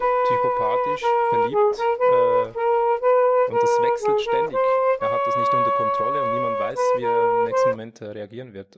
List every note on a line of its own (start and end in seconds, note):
0.00 1.00 B4
1.01 1.50 A#4
1.50 1.75 G#4
1.77 1.97 A#4
1.97 2.48 B4
2.54 3.00 A#4
3.00 3.50 B4
3.50 3.99 A#4
3.99 4.24 G#4
4.24 4.49 A#4
4.52 4.98 C5
4.98 6.73 C#5
6.74 6.99 B4
6.99 7.49 A#4
7.49 7.74 C5